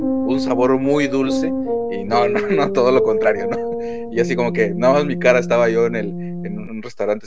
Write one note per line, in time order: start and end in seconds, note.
0.00 0.82 C4
0.82 1.23 C#4
1.26 1.65 C4
1.65 2.07 A#3
2.09 2.48 G#3
2.48 2.90 G3
2.93 3.34 A3
3.34 4.14 A#3
4.14 6.64 F3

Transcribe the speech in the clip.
un sabor muy dulce. Y no, no, no, todo lo contrario, ¿no? Y así como que nada más mi cara estaba yo en, el, en un restaurante